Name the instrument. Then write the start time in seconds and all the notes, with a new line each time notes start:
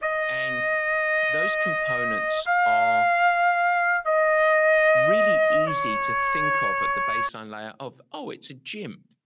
trumpet
0.01 D#5
2.45 F5
4.04 D#5
5.66 C#5